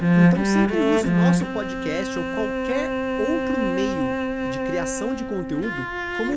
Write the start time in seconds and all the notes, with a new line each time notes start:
0.00 F3
0.36 G3
0.69 A3
1.05 F3
1.42 C4
5.62 F4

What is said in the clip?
Então sempre use o nosso podcast ou qualquer outro meio de criação de conteúdo como